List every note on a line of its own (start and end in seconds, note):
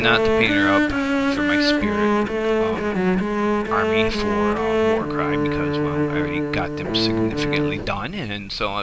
0.00 0.46 A3
0.47 0.90 D4
0.90 1.36 C#4
1.36 1.80 D4
1.80 2.26 G#3
2.27 2.73 A3
2.78 2.95 G#3
2.95 3.18 F#3
3.19 3.65 G#3
3.66 4.12 A3
4.12 4.57 G#3
4.57 5.00 A3
5.00 6.84 D3
6.87 7.31 A2
7.31 7.77 D3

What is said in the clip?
not to paint her up for my spirit um, army for uh, Warcry because, well, I already got them significantly done, and so I